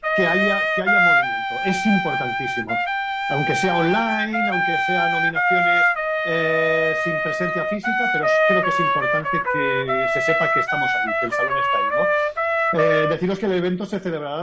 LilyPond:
\new Staff \with { instrumentName = "trumpet" } { \time 4/4 \tempo 4 = 146 dis''2 f''4 g''4~ | g''2~ g''8 f''8 g''4~ | g''2~ g''8 f''8 g''4~ | g''4 f''4. dis''4.~ |
dis''2. fis''4 | dis''4 cis''4 d''8 cis''8 b'4 | e''2 fis''4 e''8 d''8 | cis''4 d''4 e''4 d''4 | }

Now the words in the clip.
que haya, que haya movimiento. Es importantísimo. Aunque sea online, aunque sea nominaciones eh, sin presencia física, pero creo que es importante que se sepa que estamos ahí, que el salón está ahí, ¿no? Eh, deciros que el evento se celebrará